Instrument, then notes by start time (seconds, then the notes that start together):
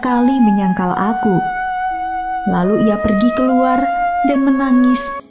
flute
0.00 G#5
0.87 F#5
2.61 D#5
3.47 F5
4.33 C#5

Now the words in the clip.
kali menyangkal aku. Lalu ia pergi keluar dan menangis